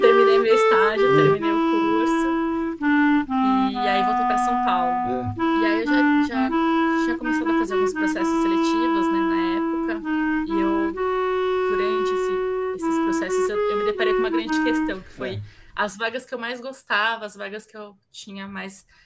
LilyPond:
\new Staff \with { instrumentName = "clarinet" } { \time 4/4 \tempo 4 = 129 g'4 a'4 g'4 e'4~ | e'2 d'4 c'4 | b2.~ b8 e'8~ | e'8 d'4 c'8 e'4. dis'8 |
e'8 fis'8 dis'8 e'2~ e'8~ | e'4. dis'4 e'4 fis'8~ | fis'2.~ fis'8 e'8~ | e'8 fis'8 gis'4 fis'8. e'16 dis'4 | }